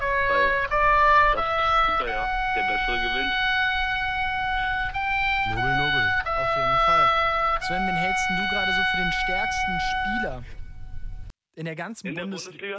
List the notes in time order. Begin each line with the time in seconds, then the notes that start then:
0.00 C#5
0.70 D5
1.36 E5
2.06 F#5
4.93 G5
5.56 F#5
6.25 E5
7.60 F#5